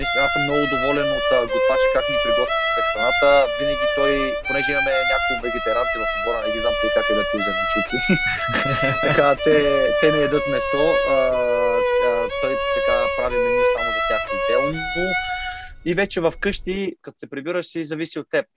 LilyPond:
\new Staff \with { instrumentName = "violin" } { \time 4/4 \tempo 4 = 122 f''4 e''4 d''4 c''4 | d''4 e''4 f''4 d''4~ | d''4 g''4 f''4 e''4~ | e''4 d''2 e''4 |
fis''4 e''2 d''4~ | d''4 cis''2 b'4~ | b'4 cis''2 b'4 | e''4 cis''4 fis''2 | }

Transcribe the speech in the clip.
Аз съм много доволен от готвача как ни приготвя храната. Винаги той, понеже имаме няколко вегетаранци в обора, не ги знам ти как едат ти зеленчуци. така, те, те не едат месо. А, а, той така прави меню само за тях отделно. И вече в къщи, като се прибираш, си зависи от теб.